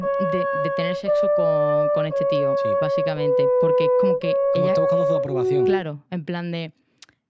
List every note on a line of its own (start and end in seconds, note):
0.00 1.04 C#5
1.05 2.10 D5
2.10 3.15 C#5
3.16 4.21 B4
4.21 5.26 C#5
5.28 5.80 F#4